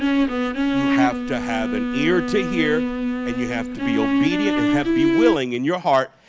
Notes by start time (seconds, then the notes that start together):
0.00 C#4
0.28 B3
0.54 C#4
1.09 B3
3.78 C#4
4.29 D4
4.85 E4